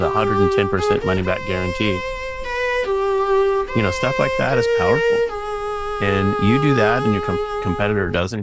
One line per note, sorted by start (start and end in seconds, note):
0.00 0.78 G4
0.78 0.98 G#4
1.01 1.22 A#4
1.24 2.44 C5
2.44 2.84 B4
2.84 3.66 G4
3.68 4.49 C5
4.50 5.29 A#4
5.29 8.14 G#4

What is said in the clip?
a 110% money back guarantee. You know, stuff like that is powerful. And you do that and your com- competitor doesn't